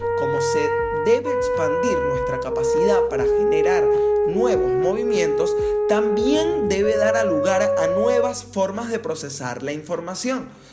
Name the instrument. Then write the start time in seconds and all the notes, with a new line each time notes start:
horn
0.00 A#4
1.24 B4
2.47 A#4
3.10 G#4
4.32 F#4
4.93 G#4
6.81 C#5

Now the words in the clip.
como se debe expandir nuestra capacidad para generar nuevos movimientos, también debe dar lugar a nuevas formas de procesar la información